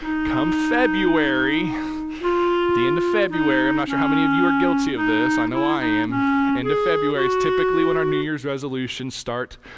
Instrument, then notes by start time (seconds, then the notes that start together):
clarinet
0.02 D#4
2.20 F4
3.29 D#4
3.86 C#4
4.94 D#4
5.51 E4
5.78 D#4
6.08 C#4
6.62 G#4
7.14 F#4